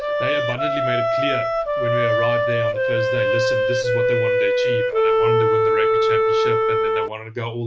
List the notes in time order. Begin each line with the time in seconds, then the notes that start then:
0.00 D5
0.57 E5
1.65 D5
2.74 C5
3.83 B4
4.92 A4